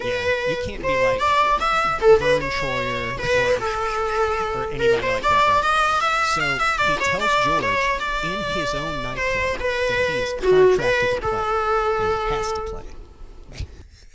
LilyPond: \new Staff \with { instrumentName = "viola" } { \time 4/4 \tempo 4 = 150 b'2 c''4 d''4 | e''4 a'8 b'8 cis''2 | b'4 a'2. | ais'8 c''8 d''4 dis''4 e''4 |
f''8 e''8 d''8 cis''8 d''4 cis''4 | d''2. c''4 | b'2 fis'4 b'4 | a'1 | }